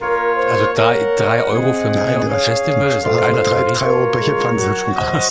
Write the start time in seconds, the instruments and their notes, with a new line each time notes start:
0.00 tuba A#3, trombone F4, horn A#4, trumpet C#5
0.35 horn C5
0.76 trombone A#4, horn C#5, trumpet F#5
1.53 tuba C4, trombone G#4, horn D#5
2.27 tuba C#4, horn C#5, trumpet F5
3.03 tuba A3, trombone F4, horn C5
3.78 tuba A#3, horn A#4, trumpet C#5
4.19 tuba G#3
4.56 tuba F#3, trombone F#4
4.95 horn C5, trumpet D#5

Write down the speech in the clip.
Also drei, drei Euro für ein Bier auf dem Festival ist ein geiler drei, drei Euro Becherpfand ist halt schon krass.